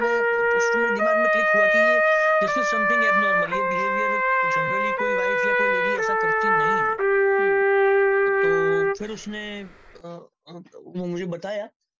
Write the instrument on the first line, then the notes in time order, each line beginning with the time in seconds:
trumpet
0.00 A#4
0.98 D#5
2.47 D5
3.50 C5
4.98 B4
5.98 A4
6.99 G4